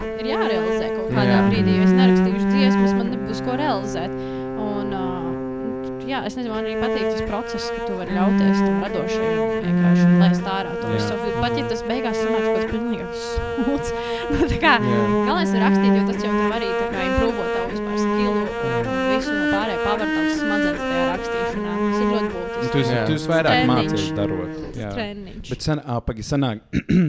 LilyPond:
\new Staff \with { instrumentName = "cello" } { \time 4/4 \tempo 4 = 78 a4. g8 fis4 g4 | c1~ | c8 a4 ais4 g4 a8~ | a8 f4 ais2 a8~ |
a8 ais2~ ais8 gis4 | g4 gis8 ais8 c'8 ais8 gis4 | ais8 c'8 d'8 ais8 dis'8 d'8 c'8 ais8 | gis4 ais4 dis2 | }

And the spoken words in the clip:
ir jārealizē kaut Nu, kādā jā. brīdī. Jo es nerakstīšu dziesmas, man nebūs ko realizēt. Un, uh, jā, es nezinu, man arī patīk tas process, ka tu vari ļauties tam radošajam vienkārši un laist ārā to Jā. visu savu filmu. Pat ja Mhm. tas beigās sanāks kaut kāds pilnīgāks sūds. nu, tā kā, Jā. Galvenais ir rakstīt, jo tas jau tev arī improvo tavu vispār skilu un, Jā. un visu to pārējo pavar tavas smadzenes tajā rakstīšanā, kas ir ļoti būtiski. Tu esi, Jā. tu esi vairāk mācījies darot. Tas Jā. treniņš. Bet sen, ā, pagi, sanāk,